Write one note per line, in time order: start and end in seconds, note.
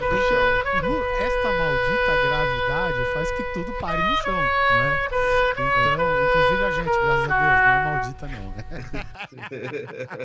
0.00 0.64 B4
0.64 0.82 C#5
0.82 3.82 B4
3.86 4.23 D#5
4.23 5.09 C#5
5.11 5.54 B4
5.56 5.97 C#5
5.97 6.83 B4
6.86 7.28 A#4
7.28 8.14 F#4